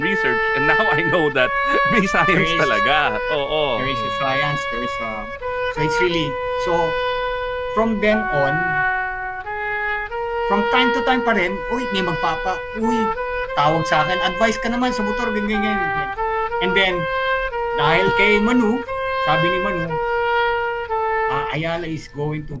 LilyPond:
\new Staff \with { instrumentName = "oboe" } { \time 4/4 \tempo 4 = 89 a'2 cis''4 d''8 cis''8~ | cis''8 b'8 cis''2. | b'8 ais'8 b'2. | fis'2 gis'4 ais'4~ |
ais'4 b'2 a'8 b'8 | c''2 b'4 g'4 | a'8 ais'8 c''4 ais'2 | c''4. ais'4. a'4 | }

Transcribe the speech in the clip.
research and now I know that may science There is- talaga. Oo. There is a science. There is a so it's really so from then on. From time to time pa rin, uy, may magpapa, uy, tawag sa akin, advice ka naman sa motor, ganyan, ganyan. And then, dahil kay Manu, sabi ni Manu, uh, Ayala is going to